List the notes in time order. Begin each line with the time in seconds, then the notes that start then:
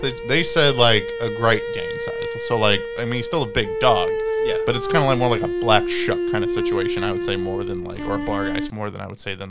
0.00 A#4
3.63 A4
4.71 G4
5.06 F4
7.97 D4